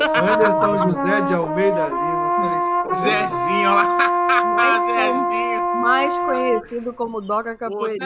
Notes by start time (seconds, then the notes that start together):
0.00 D#4
0.92 C#4
1.45 D#4
1.90 F4
2.88 F#4
3.31 F4